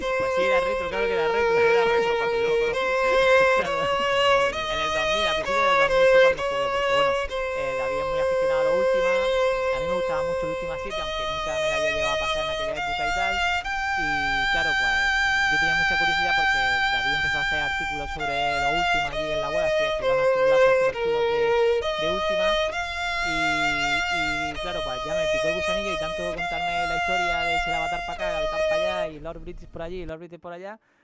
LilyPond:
\new Staff \with { instrumentName = "violin" } { \time 4/4 \tempo 4 = 66 c''4 ais'2 c''4 | cis''4 dis''4 cis''8 c''8 cis''4 | c''1 | dis''2 f''4 g''4~ |
g''1 | f''4 dis''4 c''4 ais'4 | dis''4 f''2 dis''4~ | dis''4 f''2 dis''4 | }